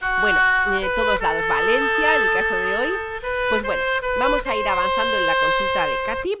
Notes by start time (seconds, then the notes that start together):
0.01 F#4
0.82 B4
1.19 A4
3.22 B4
3.63 C5
4.02 B4
4.45 C5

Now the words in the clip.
bueno, eh, todos lados, Valencia, en el caso de hoy. Pues bueno, vamos a ir avanzando en la consulta de Katy.